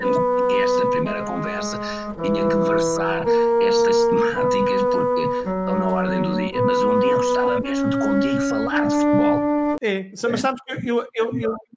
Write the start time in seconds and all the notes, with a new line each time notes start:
0.00 B3
1.04 G#3
2.17 E3
3.23 A#3
4.33 B3
5.44 F#3
6.52 B3
7.61 C#4
8.70 D4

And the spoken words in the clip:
esta primeira conversa tinha que versar estas temáticas porque estão na ordem do dia. Mas um dia gostava mesmo de contigo falar de futebol. É, mas sabes que eu, eu, eu,